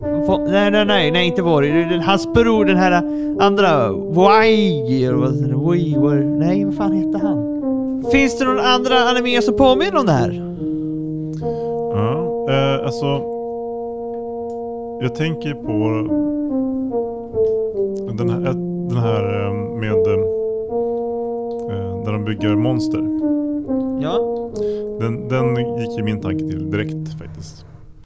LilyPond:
\new Staff \with { instrumentName = "tuba" } { \time 4/4 \tempo 4 = 71 d'4 b4 e'4 d'4 | g4 a4 d4 d'4 | dis'8 d'8 c'8 ais8 gis8 ais8 gis8 g8 | f8 dis4 ais2~ ais8~ |
ais2~ ais8 dis'8 d'8 c'8 | ais8 a8 g8 f4 ais4 a8~ | a8 ais2 dis'4 d'8 | c'8 ais8 gis4 ais4 dis4 | }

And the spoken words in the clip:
Nej, nej, nej, nej, inte är den- Hans bror, den här andra... Wai, eller Nej, vad fan heter han? Finns det någon andra anime som påminner om det här? Ja, eh, alltså. Jag tänker på den här, den här eh, med eh, när de bygger monster. Ja. Den, den gick ju min tanke till direkt faktiskt.